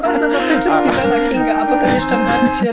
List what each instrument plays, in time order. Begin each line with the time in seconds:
0.00 bassoon A#3, clarinet D4, oboe A#4, flute F5
0.34 bassoon C4, clarinet D#4
0.64 bassoon D4, clarinet F4
1.00 bassoon A#3, clarinet D4
1.32 clarinet D#4, bassoon D#4, flute G5
1.64 bassoon D4
1.97 bassoon C4, oboe C5, flute G#5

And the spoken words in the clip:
bardzo dotyczy a, Stephena Kinga, a potem jeszcze Bart się